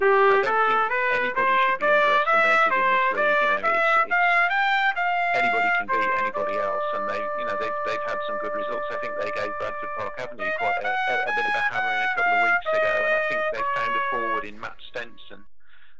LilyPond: \new Staff \with { instrumentName = "trumpet" } { \time 4/4 \tempo 4 = 133 g'4 a'4 b'4 c''4 | d''4 e''4 c''4 d''4 | e''4 f''4 g''4 f''4~ | f''4 c''4 d''2~ |
d''1~ | d''2. dis''8 f''8 | fis''4 gis''4 fis''4 f''4 | dis''2 cis''2 | }